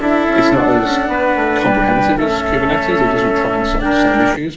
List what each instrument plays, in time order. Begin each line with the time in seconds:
0.00 bassoon D4, cello E4, trumpet A4, flute E5
0.28 bassoon C#4
0.53 cello D4, bassoon D4, flute F#5
0.83 bassoon C#4
1.07 bassoon B3, trumpet B4
1.35 bassoon A3
1.62 bassoon G3, flute G5
2.17 bassoon A3, cello C#4, trumpet A4, flute E5
3.79 cello D4, bassoon D4, trumpet A#4, flute G5